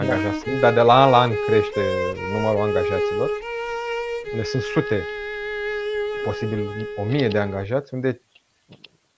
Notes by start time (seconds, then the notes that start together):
0.01 D#4
0.44 G#4
0.88 A#4
1.30 G#4
1.72 C5
2.15 A#4
2.56 G#4
3.41 A#4
4.23 G#4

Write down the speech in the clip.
angajați sunt, dar de la an la an crește numărul angajaților, unde sunt sute, posibil o mie de angajați, unde